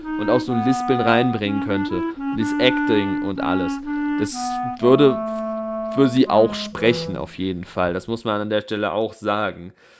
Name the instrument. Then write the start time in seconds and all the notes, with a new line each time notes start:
clarinet
0.00 D#4
0.45 B3
1.43 C#4
1.66 D4
1.88 E4
2.16 C#4
2.37 D4
3.33 C#4
3.82 D4
4.30 B3
4.78 A3
6.21 G#3
6.71 E3